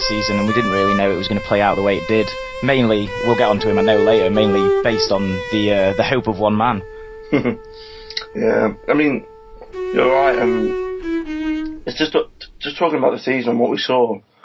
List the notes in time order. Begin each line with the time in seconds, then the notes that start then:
0.00 C5
0.48 D5
1.01 C5
3.06 B4
3.58 A4
4.33 G4
4.85 A4
5.14 B4
6.14 A4
9.73 F#4
11.03 E4
11.25 D#4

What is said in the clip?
season, and we didn't really know it was going to play out the way it did. Mainly, we'll get onto him I know later. Mainly based on the uh, the hope of one man. yeah, I mean, you're right, and it's just just talking about the season and what we saw.